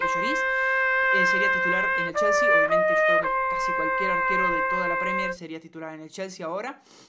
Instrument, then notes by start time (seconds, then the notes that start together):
trumpet
0.00 C5
2.14 D5
2.69 D#5
3.23 C5